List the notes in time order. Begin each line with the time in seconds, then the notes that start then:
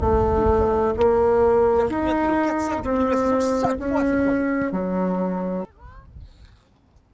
0.00 A3
0.96 A#3
1.89 D#4
2.84 C4
3.78 C#4
4.71 F#3